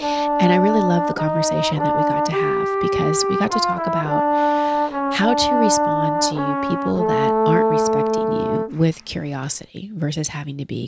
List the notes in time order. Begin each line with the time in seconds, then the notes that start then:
0.00 D4
1.17 D#4
1.78 D4
2.32 G4
3.50 F4
3.76 E4
4.06 D4
4.90 C#4
5.19 D4
6.36 C#4
6.97 A3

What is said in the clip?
And I really love the conversation that we got to have because we got to talk about how to respond to people that aren't respecting you with curiosity versus having to be